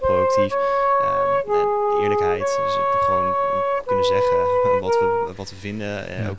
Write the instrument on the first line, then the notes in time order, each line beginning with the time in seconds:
saxophone
0.00 C5
0.48 C#5
1.43 G#4
2.37 C#5
3.86 B4
4.82 A#4